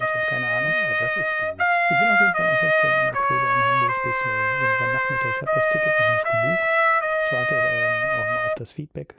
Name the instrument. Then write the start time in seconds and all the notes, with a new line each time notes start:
trumpet
0.00 D#5
1.58 F5
2.34 D#5
3.13 C#5
3.88 C5
5.45 D#5
6.24 E5
7.01 D#5